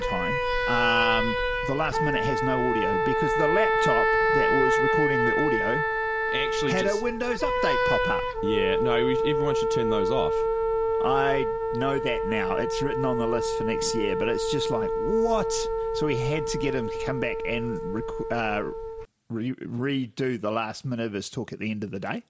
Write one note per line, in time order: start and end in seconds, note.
0.00 1.90 B4
1.92 7.39 A4
7.39 8.34 B4
8.34 19.05 A4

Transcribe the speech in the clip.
time. Um, the last minute has no audio because the laptop that was recording the audio Actually, had just, a Windows update pop up. yeah. No, we, everyone should turn those off. I know that now. It's written on the list for next year, but it's just like, what? So we had to get him to come back and rec- uh, re- redo the last minute of his talk at the end of the day.